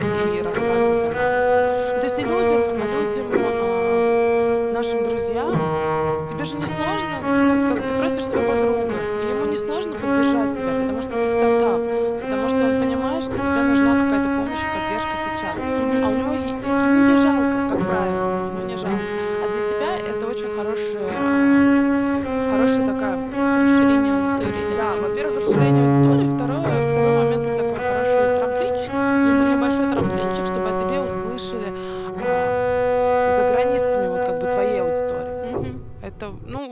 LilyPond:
\new Staff \with { instrumentName = "double bass" } { \time 4/4 \tempo 4 = 54 gis8 ais8 b4 ais8 gis8 ais4~ | ais4 dis4 dis'8 cis'8 c'8 ais8 | gis4 cis'8 c'8 ais4 c'4 | cis'4 dis'4 c'4 cis'4 |
fis4 gis2 cis'4 | c'4 cis'4 gis4 cis4 | ais4 b4 cis'4 fis4~ | fis4 b2. | }